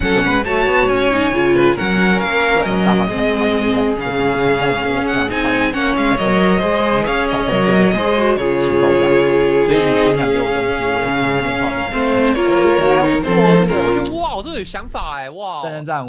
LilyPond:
<<
  \new Staff \with { instrumentName = "violin" } { \time 4/4 \tempo 4 = 136 fis''4 a''4 gis''2 | fis''4 f''4 dis''2~ | dis''4 f''2~ f''8 fis''8 | gis''4 fis''8 f''8 dis''2 |
f''8 dis''2~ dis''8 cis''4~ | cis''2 dis''4 f''4~ | f''1 | cis''2 c''4 ais'4 | }
  \new Staff \with { instrumentName = "violin" } { \time 4/4 a'8 b'8 cis''2~ cis''8 b'8 | ais'2. gis'4~ | gis'1~ | gis'4 cis''2 c''4 |
cis''2 c''4 gis'4~ | gis'1~ | gis'2~ gis'8 ais'8 c''4 | ais'2 a'4 f'4 | }
  \new Staff \with { instrumentName = "viola" } { \time 4/4 cis'4 fis'4. dis'8 f'4 | cis'2. c'4~ | c'4 cis'2. | dis'4 cis'4 ais'4 gis'4~ |
gis'4 ais'4 gis'8 fis'8 f'4~ | f'2 dis'4 cis'4~ | cis'2. c'4 | f'4 fis'8 dis'8 c'8 cis'16 dis'16 cis'4 | }
  \new Staff \with { instrumentName = "cello" } { \time 4/4 fis8 gis8 a8 b8 cis'4 cis4 | fis4 ais4 fis4 gis4~ | gis4 cis2 cis'4 | c'4 ais8 gis8 fis4 gis4 |
cis'4 fis4 gis4 cis4~ | cis2 c'4 cis'4~ | cis'4 cis4 cis'4 a4 | ais4 dis4 f4 ais,4 | }
>>